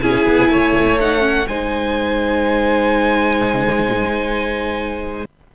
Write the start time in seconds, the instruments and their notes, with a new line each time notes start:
0.00 cello C#4, viola E4, violin G#4 G#5
0.25 cello B3
0.49 cello A3, violin C#5
1.00 viola D#4, violin F#5
1.19 viola C#4
1.47 cello G#3, viola D#4, violin C5 G#5